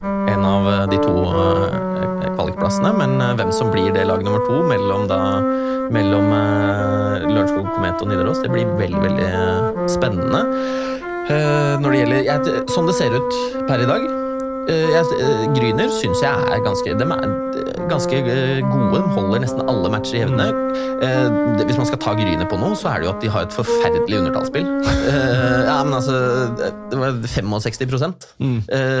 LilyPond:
\new Staff \with { instrumentName = "bassoon" } { \time 4/4 \tempo 4 = 71 g4 d8 e8 fis4 g4 | a4 b4 c'4 d'4 | c'8 d'8 e'8 c'8 f8 g8 a8 f8 | c'4 f'8 e'8 d'8 c'8 b4 |
c'4. b8 a4 b4 | c'4 f4 g4 c4 | c'4 d'4 dis'4 gis4 | ais8 c'8 cis'4 c'4 gis4 | }